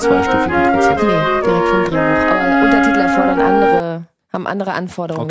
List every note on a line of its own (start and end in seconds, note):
0.00 0.24 A#3
0.00 0.24 C#4
0.00 0.47 A#4
0.00 0.48 F#5
0.25 0.48 C4
0.25 0.48 D#4
0.47 0.96 C#4
0.47 0.72 F4
0.47 0.71 G#4
0.47 0.97 F5
0.73 0.94 G4
0.73 0.95 A#4
0.94 1.41 G#3
0.94 1.18 G#4
0.94 1.43 C5
0.94 1.41 D#5
1.21 1.43 F#4
1.41 1.88 A#3
1.41 1.91 F4
1.41 1.91 A#4
1.41 1.89 C#5
1.90 2.37 C4
1.90 2.38 D#4
1.90 3.35 G#4
1.90 2.39 D#5
2.38 3.80 C#4
2.38 3.12 C#4
2.38 3.35 F5
3.12 3.34 C4
3.34 3.80 A#3
3.34 3.80 A#4
3.34 3.80 G5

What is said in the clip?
zweistufigen Prozess? Nee, direkt vom Drehbuch. Aber Untertitel erfordern andere, haben andere Anforderungen.